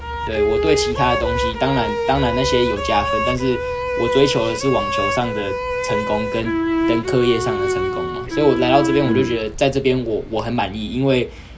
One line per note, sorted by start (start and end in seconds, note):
0.00 0.31 A#4
0.33 0.95 G#4
0.95 1.23 C#5
1.23 1.53 B4
1.54 2.15 A#4
2.16 2.76 B4
2.76 3.37 C#5
3.38 4.59 B4
4.59 5.20 C#5
5.21 6.43 B4
6.44 7.04 E4
7.04 8.26 F#4
8.30 9.52 E4